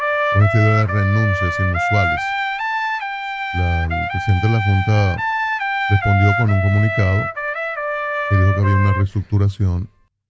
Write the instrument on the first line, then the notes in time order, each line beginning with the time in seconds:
trumpet
0.00 D5
0.41 E5
0.88 D5
1.74 F5
2.17 G5
2.59 A5
3.00 G5
3.89 F5
4.09 G5
5.17 A5
5.60 G5
6.01 F5
6.47 E5
7.35 D5
7.54 E5
7.76 D5
8.63 C5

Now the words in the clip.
una serie de renuncias inusuales. el presidente de la Junta respondió con un comunicado y dijo que había una reestructuración